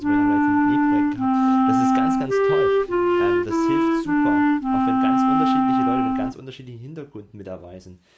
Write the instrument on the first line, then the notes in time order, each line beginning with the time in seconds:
clarinet
0.00 D4
1.15 C4
2.27 G4
2.87 F4
3.47 E4
4.03 D4
4.59 C4